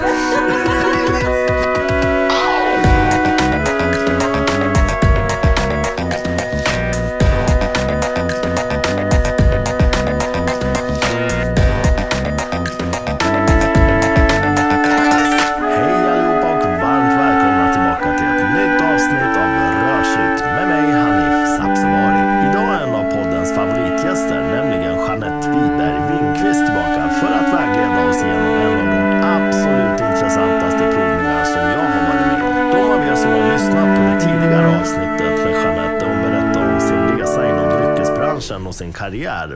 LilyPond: <<
  \new Staff \with { instrumentName = "flute" } { \time 4/4 \tempo 4 = 50 b'8 cis''8 dis''8 e''8 fis''4 e''4~ | e''4 dis''2.~ | dis''2. e''4 | fis''4 e''4 fis''4 g''4~ |
g''4 fis''4 g''4 e''4~ | e''4 fis''2. | e''2 fis''2 | e''2. d''4 | }
  \new Staff \with { instrumentName = "trumpet" } { \time 4/4 fis'4 b'2~ b'8 cis''8~ | cis''4 b'2.~ | b'2. a'4~ | a'4 gis'4 a'4 b'4 |
a'2 b'4 a'4~ | a'2. b'4~ | b'4 a'2 b'4~ | b'4 a'4. g'8 fis'4 | }
  \new Staff \with { instrumentName = "clarinet" } { \time 4/4 dis'8 e'8 fis'2 gis'4 | fis'1~ | fis'2. e'4 | d'4 b4 cis'4 d'4 |
e'4 d'2 cis'4~ | cis'4 d'2.~ | d'4 cis'4 d'2~ | d'2 cis'4 a4 | }
  \new Staff \with { instrumentName = "cello" } { \time 4/4 b4. cis'8 dis'4 cis'4 | ais4 b2.~ | b2. cis'4 | d'2 cis'4 b4 |
cis'4 d'4 g4 a4~ | a4 d4 d'8 cis'8 b8 a8 | g4 a4 d'8 cis'8 b8 a8 | g8 e8 a4 a,4 d4 | }
>>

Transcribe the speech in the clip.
det. Hej allihopa och varmt välkomna tillbaka till ett nytt avsnitt av Rörsut med mig Hanif Sapsevari. Idag är en av poddens favoritgäster, nämligen Jeanette Wiberg Wingqvist tillbaka för att vägleda oss genom en av de absolut intressantaste provningar som jag har varit med om. De av er som har lyssnat på det tidigare avsnittet med Jeanette där hon berättar om sin resa inom dryckesbranschen och sin karriär